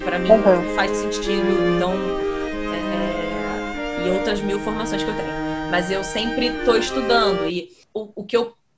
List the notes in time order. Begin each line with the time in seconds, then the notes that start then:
0.00 C4 D#4 G4 C5
0.30 A#3
0.62 G#3 G#4
1.23 G3 F4 D5
1.57 F3
1.85 C4 D#4 G4 D#5
2.21 A#3
2.51 G#3 C5
2.82 G3
3.10 G#3 F5
3.75 A#3 D4 A#4
4.36 D#3 D#4 G5
6.24 D#4
6.55 D4 F4
6.85 C4 G4 D#5
7.19 A#3 D5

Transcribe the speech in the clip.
Para mim uhum. faz sentido. Então, é... e outras mil formações que eu tenho. Mas eu sempre estou estudando e o, o que eu